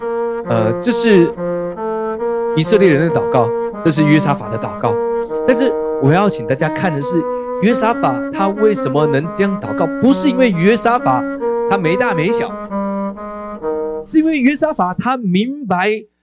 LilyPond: \new Staff \with { instrumentName = "bassoon" } { \time 4/4 \tempo 4 = 137 ais4 f4 ais4 f4 | a4 ais4 f4 ais4~ | ais8 gis8 g4 gis4 ais4 | dis2. dis'4 |
b4. c'8 cis'4 dis'8 cis'8 | c'8 ais8 gis4 cis'4 fis4 | gis4 cis'4 ais4 b4 | ais8 gis8 g4 gis4 dis4 | }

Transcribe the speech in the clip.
呃，这是以色列人的祷告，这是约沙法的祷告。但是我要请大家看的是。约沙法他为什么能这样祷告？不是因为约沙法他没大没小，是因为约沙法他明白